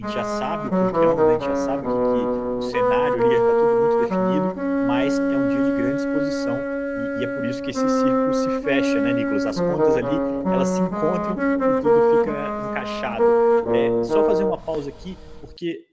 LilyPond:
\new Staff \with { instrumentName = "bassoon" } { \time 4/4 \tempo 4 = 132 gis4. fis8 e8 dis8 cis4 | b,2 b4 ais4~ | ais4 fis4 cis'2~ | cis'1~ |
cis'4 c'2 cis'4~ | cis'4 f8 dis8 cis4 fis4 | gis4 cis'8 c'8 ais4 gis4~ | gis4 ais4 ais,4 dis4 | }